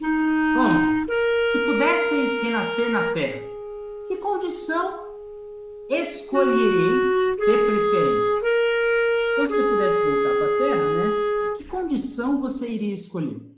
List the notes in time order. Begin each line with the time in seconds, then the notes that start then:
0.00 D#4
1.07 A#4
3.16 G#4
6.32 F#4
7.37 G#4
8.42 A#4
9.49 G#4